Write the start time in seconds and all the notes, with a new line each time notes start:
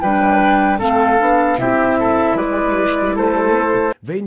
0.00 G3 D4 B4 G5
0.78 A3 C4 A4 F5
1.18 B3 D4
1.57 C4 E4 G4 E5
1.99 A4
2.35 G#3 B4 D5
3.15 A3 A4 C5